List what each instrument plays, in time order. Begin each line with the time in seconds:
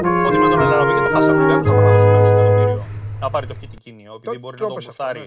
0.00 tuba F3, trombone F4, horn G#4, trumpet C#5
0.28 tuba D#3, trumpet C5
0.57 tuba C#3, trumpet A#4
1.09 tuba D#3, trombone D#4, horn G4
1.37 trombone C#4
1.63 tuba G#2, horn D#4, trumpet G#4
1.70 trombone B3